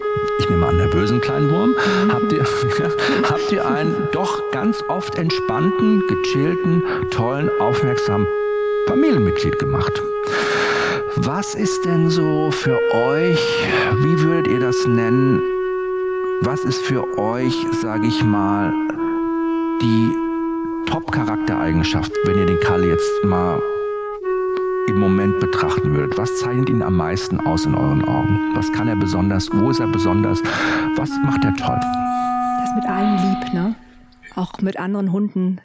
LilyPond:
\new Staff \with { instrumentName = "clarinet" } { \time 4/4 \tempo 4 = 57 gis'1~ | gis'4 fis'2 gis'4~ | gis'2. fis'4 | ais'4 fis'2.~ |
fis'8 e'8 dis'4 e'2 | dis'4 gis'2 fis'4~ | fis'2 dis'2 | e'4 dis'8 cis'8 b2 | }